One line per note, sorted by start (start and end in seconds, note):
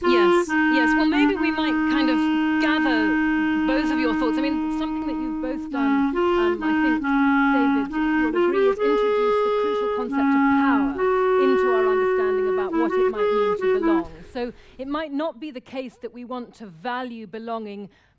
0.01 0.45 F4
0.46 1.09 D#4
1.09 1.31 D4
1.33 5.71 D#4
5.71 6.13 C#4
6.13 6.56 F4
6.57 7.00 D#4
7.00 7.87 C#4
7.89 8.32 D#4
8.32 8.52 F4
8.52 8.74 G4
8.76 10.07 G#4
10.07 10.94 C#4
10.94 12.69 F#4
12.69 12.88 E4
12.88 13.10 F#4
13.13 13.57 G#4
13.58 13.79 F#4
13.79 14.01 E4